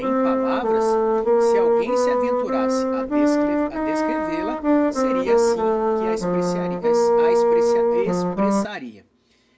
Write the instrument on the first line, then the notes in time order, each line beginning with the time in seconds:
bassoon
0.00 C4
0.62 A3
1.24 A#3
1.85 B3
2.46 C4
3.09 D4
3.73 D#4
4.62 D4
4.93 C4
5.25 A#3
5.55 A3
6.20 F3
6.81 A#3
8.05 F3
8.35 G3